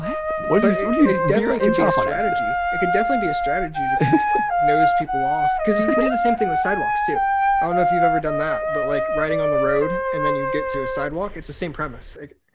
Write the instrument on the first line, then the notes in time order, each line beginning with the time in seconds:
flute
0.00 D#5
1.04 C5
1.32 A#4
1.59 C5
2.09 F5
3.74 G5
3.98 G#5
4.50 F5
5.05 F#5
5.58 D#5
6.09 F5
6.36 F#5
6.63 G#5
7.14 G5
7.69 F5
8.23 D#5
9.28 D5
9.80 C5